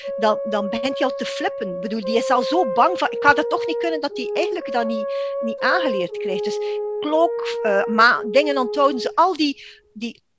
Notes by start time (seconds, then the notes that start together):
0.00 C#5
2.01 C5
3.03 A#4
4.09 G#4
4.58 C#5
5.58 C5
6.08 G#4
7.09 A#4
8.14 G#4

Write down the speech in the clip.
dan, dan begint hij al te flippen. Bedoel, die is al zo bang van, ik ga dat toch niet kunnen, dat hij eigenlijk dat niet, niet aangeleerd krijgt. Dus klok, uh, ma, dingen onthouden, ze al die die